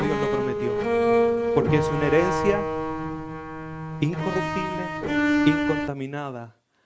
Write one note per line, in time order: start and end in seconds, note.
0.00 0.82 G#3
0.82 1.66 A#3
1.67 4.18 D#3
4.18 5.03 D#4
5.06 5.88 D4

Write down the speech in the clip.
Dios lo prometió, porque es una herencia incorruptible, incontaminada